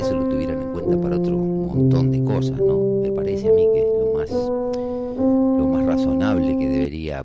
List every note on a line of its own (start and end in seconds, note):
0.00 0.83 C4
0.85 1.71 F3
1.74 2.56 C3
2.56 3.42 G3
3.42 4.28 A3
4.31 5.16 B3
5.17 6.85 C4